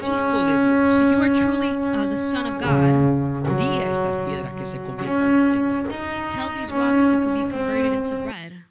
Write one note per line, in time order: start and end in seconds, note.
0.00 2.64 C#4
2.65 3.46 C#3
3.48 5.05 F#3
5.05 5.86 C#4
5.90 6.69 D#4
6.69 7.50 C#4
7.50 8.31 C4